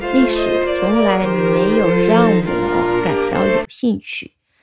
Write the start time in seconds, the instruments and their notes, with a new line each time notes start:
0.00 cello A3, viola F4, violin C5 F5
0.35 violin D#5
0.63 cello A#3, violin D5
0.93 viola G4, violin A#4
1.06 viola G#4
1.22 cello D#3, viola G4, violin C5
1.82 cello F3, viola F4, violin A4
2.16 viola D#4
2.44 cello A#2, viola D4, violin F4 A#4
3.05 cello A#3, violin G4
3.32 cello A3, violin A4 C5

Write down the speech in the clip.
历史从来没有让我感到有兴趣，